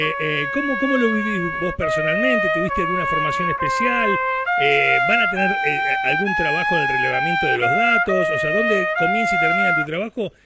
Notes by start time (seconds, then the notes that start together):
0.00 C#5
1.80 D#5
2.68 C#5
3.58 C5
4.45 F5
5.35 G5
6.25 G#5
7.12 G5
7.60 F5
8.07 D#5
8.95 F5